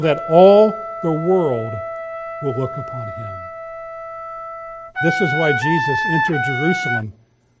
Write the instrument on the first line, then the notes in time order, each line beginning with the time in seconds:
trumpet
0.00 E5
4.95 F#5
5.61 A5
6.31 F#5